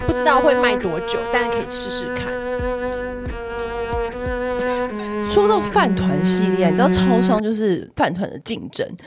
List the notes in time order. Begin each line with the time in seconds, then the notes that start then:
0.00 B3
0.81 A#3
1.64 B3
3.31 A#3
4.12 B3
4.89 G#3
5.74 F#3